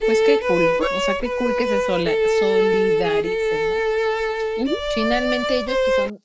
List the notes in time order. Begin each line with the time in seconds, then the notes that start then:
0.00 A4
0.41 B4
0.81 C#5
1.23 B4
2.04 A4
3.03 G#4
3.23 A4
4.65 D5
5.66 C5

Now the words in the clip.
Pues qué cool, o sea, qué cool que se solidaricen, ¿no? Finalmente ellos que son